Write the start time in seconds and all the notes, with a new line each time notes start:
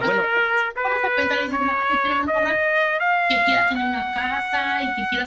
0.00 A#4
0.75 B4
1.51 C#5
2.26 D#5
2.99 F5
3.75 F#5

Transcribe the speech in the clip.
O sea, bueno, de verdad si te pones a pensar y dices, no, yo quiero una morra que quiera tener una casa y que quiera